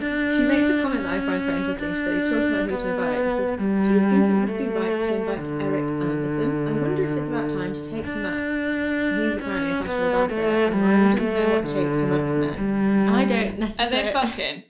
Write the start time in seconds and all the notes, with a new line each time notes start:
0.00 D4
0.87 C#4
1.79 D4
2.69 B3
3.58 G3
4.47 A3
5.36 D3
8.04 D4
9.40 C#4
9.85 B3
10.29 A3
10.71 G3
11.19 A3
11.63 D3
12.57 G3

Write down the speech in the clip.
she makes a comment that I find quite interesting. She said, talking about who to invite, she says, Do you think it would be right to invite Eric Anderson? I wonder if it's about time to take him up. He's apparently a fashionable dancer, and Lyra doesn't know what take him up meant. I don't necessarily. Are they fucking?